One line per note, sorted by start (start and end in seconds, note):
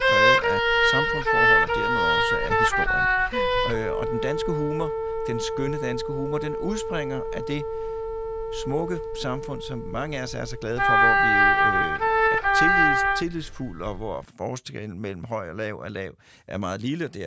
0.00 0.41 C5
0.42 1.24 A#4
1.25 1.66 A4
1.68 2.49 A#4
2.49 2.70 A4
2.70 2.86 G4
2.86 3.27 F#4
3.32 3.72 B4
3.72 10.76 A4
10.76 11.99 G4
11.99 12.41 A4
12.42 13.25 G4